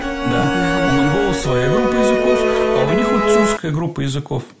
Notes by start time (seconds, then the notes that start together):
0.00 A#3 C#4 C#5 F#5
1.43 B3 F#4 B4 D#5
2.17 A3
2.85 G#3 G#4 E5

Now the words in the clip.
Да. Угу. У монголов своя группа языков, а у них вот тюркская группа языков.